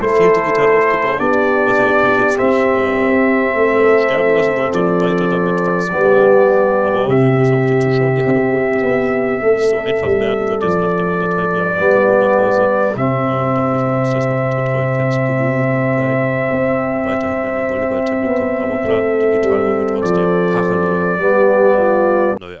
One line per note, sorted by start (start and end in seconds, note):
0.00 1.18 A3
0.00 1.18 E4
0.00 1.20 A4
0.00 1.19 C5
1.18 2.37 B3
1.18 2.34 D4
1.18 3.55 G4
1.18 2.37 D5
2.34 5.87 C4
2.34 3.54 C4
2.34 4.73 E5
3.54 4.71 A3
3.54 5.90 A4
4.73 5.90 F3
4.73 7.09 D5
5.90 7.07 G3
5.90 7.07 B3
5.90 9.43 G4
7.07 8.25 C3
7.07 11.76 C4
7.07 10.60 E5
8.25 8.81 C4
8.81 9.40 B3
9.41 10.00 A3
9.41 11.77 A4
10.04 10.62 G3
10.60 11.79 F3
10.60 12.96 D5
11.76 12.96 G3
11.76 12.94 B3
11.76 18.83 G4
12.96 16.49 C3
12.96 21.19 C4
12.96 20.01 E5
16.51 18.24 C4
18.24 18.83 B3
18.83 19.42 A3
18.83 21.22 A4
19.42 20.00 G3
20.01 21.18 F3
20.01 22.37 D5
21.18 22.36 G3
21.18 22.36 B3
21.24 21.76 G4
21.76 22.35 F4